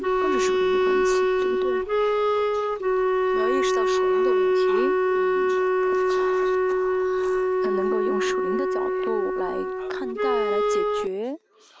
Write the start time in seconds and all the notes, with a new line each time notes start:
0.00 F#4
1.85 G#4
2.79 F#4
10.15 G#4